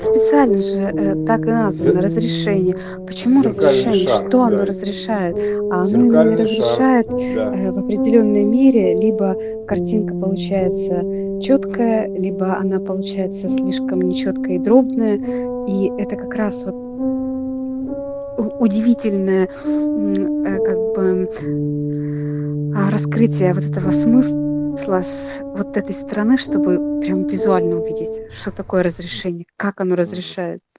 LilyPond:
\new Staff \with { instrumentName = "tuba" } { \time 4/4 \tempo 4 = 68 a8 g8 dis4 e4 fis4 | g4 fis4 gis4 a4 | b4 c'4 a4 f4 | g2.~ g16 c'8.~ |
c'4~ c'16 b2 c'8.~ | c'16 cis'2 d'4 a8.~ | a16 d2~ d8. d'4 | cis'2 d'4 a4 | }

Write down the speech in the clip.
специально же э, так и названо Зер- разрешение. Почему зеркальный разрешение? шар, Что оно да. разрешает? А оно именно Зеркальный шар, разрешает да. э, в определенной мере, либо картинка получается. Четкая, либо она получается слишком нечеткая и дробная. И это как раз вот удивительное э, как бы а, раскрытие вот этого смысла с вот этой стороны, чтобы прям визуально увидеть, что такое разрешение, как оно разрешает.